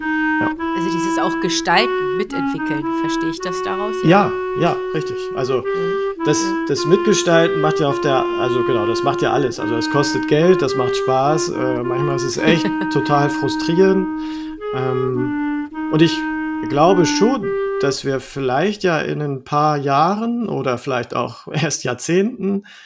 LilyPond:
\new Staff \with { instrumentName = "clarinet" } { \time 4/4 \tempo 4 = 107 dis'4 e'2 fis'4 | cis'8 dis'8 e'4 fis'2~ | fis'2 g'4 e'4 | f'4 g'4 f'2~ |
f'4 dis'4. f'8 g'4 | f'8 dis'8 f'4 dis'2~ | dis'2 gis'4 d'4 | dis'2 d'4 g'4 | }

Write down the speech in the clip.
Ja. Also dieses auch gestalten, mitentwickeln, verstehe ich das daraus? Ja, ja, ja richtig. Also mhm. das, ja. das Mitgestalten macht ja auf der, also genau, das macht ja alles. Also es kostet Geld, das macht Spaß. Äh, manchmal ist es echt total frustrierend. Ähm, und ich glaube schon, dass wir vielleicht ja in ein paar Jahren oder vielleicht auch erst Jahrzehnten